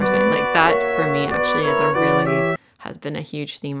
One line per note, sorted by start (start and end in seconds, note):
0.00 0.64 B3
0.00 1.62 F#4
0.00 0.64 B4
0.00 0.63 D5
0.63 1.29 A#3
0.63 1.28 C#5
0.63 1.27 E5
1.29 1.94 B3
1.29 1.63 B4
1.29 1.62 D5
1.62 1.93 E4
1.62 1.92 A#4
1.62 1.94 C#5
1.92 2.56 E3
1.92 2.25 F#4
1.92 2.22 B4
1.92 2.25 D5
2.22 2.56 G4
2.22 2.54 C#5
2.22 2.56 E5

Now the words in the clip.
or something like that for me actually is a really has been a huge theme